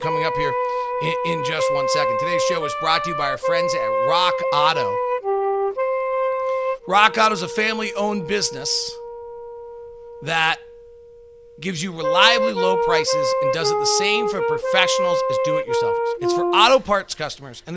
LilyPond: \new Staff \with { instrumentName = "saxophone" } { \time 4/4 \tempo 4 = 115 b'2. c''4~ | c''4 d''4. c''4.~ | c''4 b'4 g'4 c''4~ | c''4 ais'2.~ |
ais'1~ | ais'2. c''4 | ais'4 c''4 gis'4. ais'8 | c''2 ais'4 f'4 | }